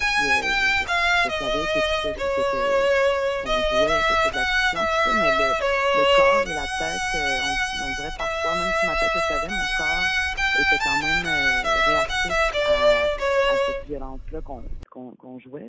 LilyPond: \new Staff \with { instrumentName = "violin" } { \time 4/4 \tempo 4 = 139 gis''4 g''4 f''4 dis''4~ | dis''4 cis''2. | dis''4 e''4 fis''4 e''4~ | e''4 cis''2 fis''4~ |
fis''2. e''4~ | e''2 fis''2 | g''4 a''8 g''8 fis''4 e''4 | fis''8 e''8 d''4. cis''4. | }